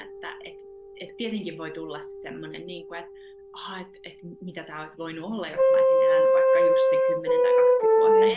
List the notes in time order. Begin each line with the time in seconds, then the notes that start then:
0.00 G4
5.56 C5
7.25 B4
7.80 A4